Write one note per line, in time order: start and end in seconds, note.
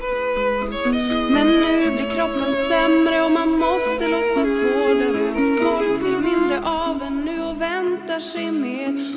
0.00 0.67 B4
0.71 0.92 C#5
0.92 1.79 D#5
1.79 3.57 C#5
3.58 3.99 B4
3.99 4.43 A#4
4.43 5.32 G#4
5.33 5.78 A#4
5.78 6.00 G#4
6.01 6.22 F#4
6.22 6.67 F4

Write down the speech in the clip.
men nu blir kroppen sämre och man måste låtsas hårdare. Och folk vill mindre av en nu och väntar sig mer.